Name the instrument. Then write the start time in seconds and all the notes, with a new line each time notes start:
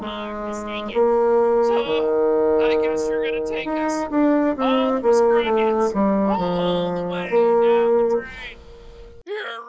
bassoon
0.00 G#3
0.93 A#3
1.85 D#3
3.64 D#4
4.10 D4
4.56 C4
5.02 A#3
5.43 A3
5.93 G3
6.37 F3
7.29 A#3